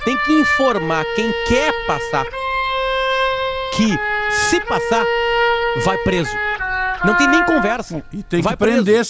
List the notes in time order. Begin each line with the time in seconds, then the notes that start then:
0.00 D5
0.75 A#4
2.32 C5
3.89 G#4
4.65 A#4
6.23 G#4
6.58 F#4
6.99 F4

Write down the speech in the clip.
Tem que informar quem quer passar que, se passar, vai preso. Não tem nem conversa. E tem vai que prender preso.